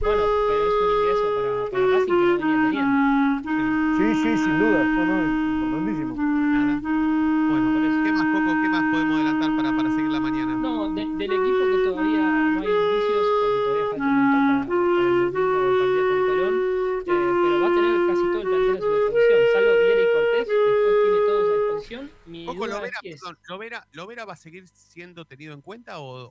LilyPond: \new Staff \with { instrumentName = "clarinet" } { \time 4/4 \tempo 4 = 88 gis'2~ gis'8 fis'8 f'8 dis'8 | cis'4 dis'2.~ | dis'4 d'4 dis'2~ | dis'1~ |
dis'8 fis'4 dis'4 gis'4.~ | gis'8 cis'4 f'4 fis'4.~ | fis'4 f'2 fis'8 gis'8 | ais'2 gis'2 | }